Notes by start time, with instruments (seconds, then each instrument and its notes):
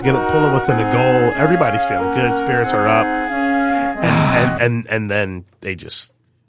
0.00 bassoon D#4, clarinet F#4, oboe A#4, flute F#5
0.65 bassoon C4, clarinet D#4, oboe G#4
1.31 bassoon C#4, clarinet C#4, flute F5
1.97 bassoon A#3, oboe A#4, flute F#5
2.60 bassoon C4, clarinet D#4, oboe G#4
3.28 clarinet C#4, bassoon C#4, flute F5
3.94 bassoon G#3, clarinet C4, flute D#5
4.27 oboe F#4